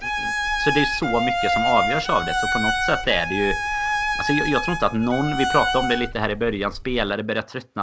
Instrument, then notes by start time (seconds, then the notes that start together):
violin
0.00 G#5
1.02 F5
2.03 F#5
3.08 G#5
5.09 F#5